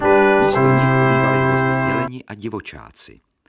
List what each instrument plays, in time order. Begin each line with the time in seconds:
0.00 tuba G3, trombone D4, horn G4, trumpet B4
0.54 tuba C3, trombone E4, trumpet C5